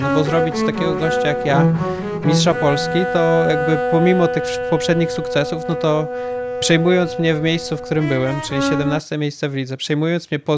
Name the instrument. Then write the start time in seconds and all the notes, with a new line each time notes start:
double bass
0.00 C#4
0.27 B3
0.53 A3
0.75 F#3
1.00 B3
1.52 E3
1.77 F#3
2.01 G#3
2.24 E3
2.50 B3
7.99 E4
8.24 D#4
8.49 C#4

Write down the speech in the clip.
No bo zrobić z takiego gościa jak ja, mistrza Polski, to jakby pomimo tych poprzednich sukcesów, no to przejmując mnie w miejscu, w którym byłem, czyli 17 miejsce w lidze, przejmując mnie po